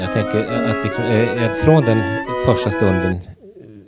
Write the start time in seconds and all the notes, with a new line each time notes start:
0.00 C4 D#4 D#5 G#5
0.26 F#5
0.44 C#4 G#4 C#5 E5
0.90 D#4 F#4 F#5
1.13 B4
1.35 E4 G#5
1.57 D#4
1.78 C#4 C#5 A5
2.24 B3 F#4 D#5 B5
2.61 A5
2.68 E4 B4 G#5